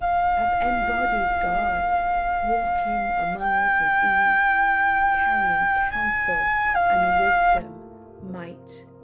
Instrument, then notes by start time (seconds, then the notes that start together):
flute
0.00 F5
3.38 G5
5.90 G#5
6.75 F5